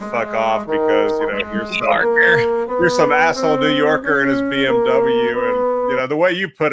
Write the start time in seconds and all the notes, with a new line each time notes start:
0.00 G#3
0.66 D#3
1.31 G#3
2.01 A#3
2.67 B3
3.34 C4
4.02 C#4
4.67 A#3
5.33 B3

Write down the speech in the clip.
fuck off because you know here's some, here's some asshole New Yorker in his BMW and you know, the way you put